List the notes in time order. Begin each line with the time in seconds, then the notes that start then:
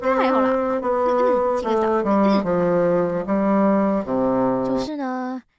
0.01 C4
0.81 B3
1.63 A3
2.03 G3
2.43 F3
3.26 G3
4.05 C3